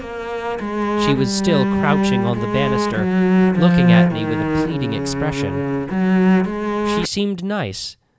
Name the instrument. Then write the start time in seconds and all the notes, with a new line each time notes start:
cello
0.00 A#3
0.59 G#3
1.16 G3
2.34 G#3
2.96 F#3
3.55 F3
4.10 D#3
4.70 C#3
5.90 F#3
6.44 G#3